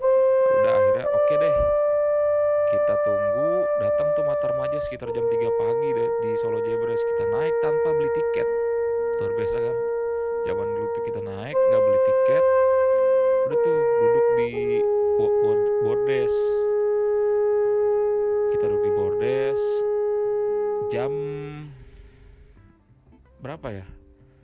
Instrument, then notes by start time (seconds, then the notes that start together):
horn
0.00 C5
1.03 D5
5.05 A#4
11.51 C5
13.50 A#4
14.52 G#4